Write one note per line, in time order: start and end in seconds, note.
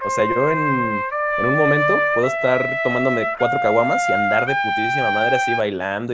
0.00 1.11 C5
1.11 2.23 D5
2.23 3.36 E5
3.39 4.47 F5
4.47 5.60 G5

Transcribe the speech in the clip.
O sea, yo en, en un momento puedo estar tomándome cuatro caguamas y andar de putísima madre así bailando